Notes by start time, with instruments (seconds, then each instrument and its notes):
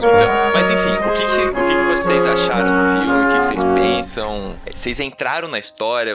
0.00 bassoon A#3, clarinet A#4, oboe C#5, flute F5
0.24 bassoon G#3, flute F#5
0.51 bassoon F#3, flute D#5
0.99 bassoon G#3, clarinet G#4, oboe C5
1.27 clarinet F#4
1.51 bassoon C#3, clarinet F4, oboe G#4, flute C#5
2.03 bassoon F3, oboe C#4, clarinet G#4
2.52 bassoon F#3, clarinet C#4, oboe F#4, flute A#4
3.06 bassoon C#3, oboe F4, flute G#4
3.31 clarinet B3
3.53 bassoon F#2, clarinet A#3, oboe C#4, flute F#4